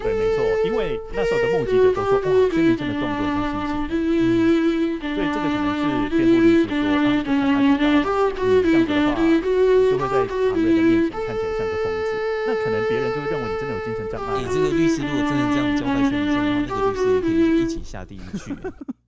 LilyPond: \new Staff \with { instrumentName = "viola" } { \time 4/4 \tempo 4 = 108 a'2 ais'4 fis'8 g'8 | fis'8 e'8 d'2 e'4~ | e'4 d'2 e'4 | d'4 cis'4 d'8 g'8 fis'8 e'8 |
d'8 e'8 fis'4 g'8 fis'8 e'4 | a'1~ | a'4. g'8 fis'8 e'8 d'4~ | d'8 cis'8 d'4 g'8 fis'8 e'4 | }